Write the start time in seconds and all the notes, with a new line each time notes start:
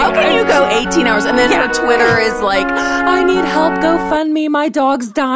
0.00 F#2 A3 C#4 F#4
0.41 B3 G#4
0.82 F#3 C#4 F#4 A4
1.26 E3
1.66 D#3 B3 B4
2.49 C#3 C#4 F4 G#4
3.32 F#3 F#4 A4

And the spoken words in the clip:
how can I'm you go 18 hours and then Yeah. her Twitter is like, I need help, go fund me, my dog's dying.